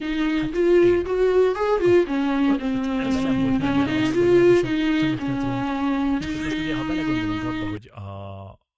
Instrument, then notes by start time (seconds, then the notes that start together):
viola
0.00 D#4
0.53 F4
1.05 F#4
1.55 G#4
1.79 F4
2.06 C#4
2.59 C4
3.60 C#4
3.86 D#4
4.14 F4
4.64 D#4
5.19 C#4
6.20 D#4